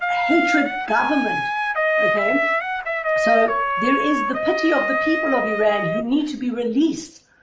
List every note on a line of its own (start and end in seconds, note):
0.00 0.65 F5
0.65 0.87 F#5
0.88 1.75 G#5
1.75 2.18 D#5
2.18 2.60 E5
2.60 2.82 F#5
2.85 3.04 E5
3.04 3.47 D#5
3.47 4.33 C#5
4.33 6.07 D#5